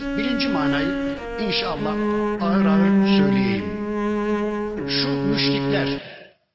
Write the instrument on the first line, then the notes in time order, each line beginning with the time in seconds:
cello
0.00 C#4
1.17 A#3
1.78 G#3
2.38 G3
3.57 G#3
4.79 C#3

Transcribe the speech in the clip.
Birinci manayı inşallah ağır ağır söyleyeyim. Şu müşrikler